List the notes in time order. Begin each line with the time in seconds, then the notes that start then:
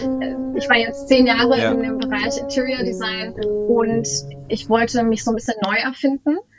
0.00 C4
0.53 C#4
1.10 C4
1.38 A#3
1.65 C4
2.23 C#4
2.78 F#3
3.37 G#3
3.90 C#3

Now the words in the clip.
äh, ich war jetzt zehn Jahre ja. in dem Bereich Interior Design und ich wollte mich so ein bisschen neu erfinden,